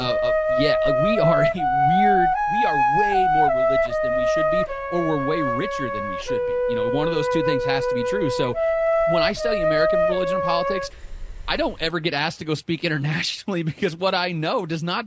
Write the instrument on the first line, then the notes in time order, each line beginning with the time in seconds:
flute
0.00 D#5
1.14 E5
1.56 F#5
2.34 G#5
3.12 F#5
3.48 E5
3.88 D#5
4.67 C#5
6.26 B4
8.54 E5
9.36 D#5
10.12 C#5